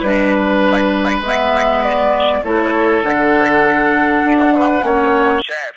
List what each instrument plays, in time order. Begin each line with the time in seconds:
0.00 bassoon G3, clarinet D4, oboe B4, flute B4
1.21 bassoon G#3, clarinet B3, flute E5
1.83 flute D5
2.44 bassoon A3, clarinet E4, oboe A4, flute C#5
3.01 bassoon D3, clarinet D4, flute F#5
4.24 bassoon D4
4.55 oboe B4
4.83 bassoon A#3, clarinet C#4, oboe C#5